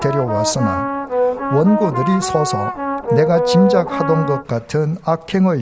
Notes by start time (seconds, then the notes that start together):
0.00 E4
0.27 D#4
0.55 C#4
1.08 B3
1.38 C#4
1.64 D#4
1.93 F4
2.21 F#4
2.75 C#4
3.04 A#3
3.30 B3
3.89 C#4